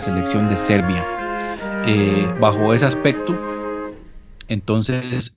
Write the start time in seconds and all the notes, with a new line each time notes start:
0.00 C#4 G#4 F5
0.41 C4 D#4
0.78 A#3 F4 C#5
1.17 G#3 C5
1.56 G3 A#3 A#4 D#5
1.95 F3 G#4 C#5
2.35 D#3 D#4 G4 C5
2.75 C#5
3.13 G#3 G#4 C5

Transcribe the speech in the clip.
selección de Serbia. Eh, bajo ese aspecto, entonces,